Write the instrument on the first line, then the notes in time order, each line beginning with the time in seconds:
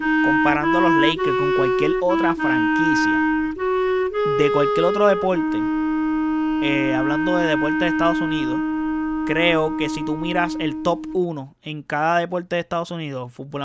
clarinet
0.00 D#4
0.60 E4
1.15 F#4
2.06 E4
2.36 D#4
3.55 F#4
4.10 G#4
5.31 D#4